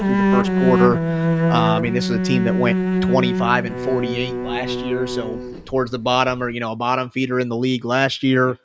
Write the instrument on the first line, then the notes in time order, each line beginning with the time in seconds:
cello
0.00 G3
0.45 F#3
0.91 E3
1.85 F#3
3.68 B2